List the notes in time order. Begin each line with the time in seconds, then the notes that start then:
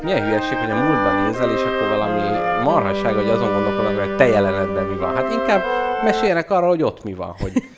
0.00 D#4 A#4 G5
0.35 C5
0.68 B3 D4 D5
1.32 C4 G4 C5 D#5
1.99 F3 G#4 F5
2.33 D5
2.64 G3 G4 B4 D5
4.98 C4 C5 E5
5.61 B3 A4 F#5
5.98 A3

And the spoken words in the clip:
milyen hülyeség, hogy a múltban nézel, és akkor valami marhasság, hogy azon gondolkodnak, hogy a te jelenetben mi van. Hát inkább meséljenek arról, hogy ott mi van, hogy